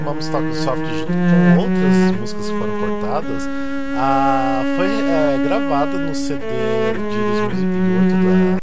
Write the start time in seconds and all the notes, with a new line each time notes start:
0.00 D#3
1.07 F3
1.60 F#3
2.15 G#3
3.21 C#4
6.40 A3
6.96 G#3
7.51 F#3